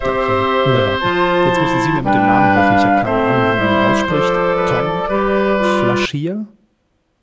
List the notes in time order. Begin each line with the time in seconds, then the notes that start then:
0.00 C4 G4 C5 E5
0.99 F3 F4 A5
1.51 E4
2.03 G3 D4 B4 G5
2.55 F5
3.03 A3 C4 C5 E5
3.57 G3 E4
4.06 F3 A4 D5
4.56 B4
4.84 A4
5.08 G3 G4 B4
5.59 F4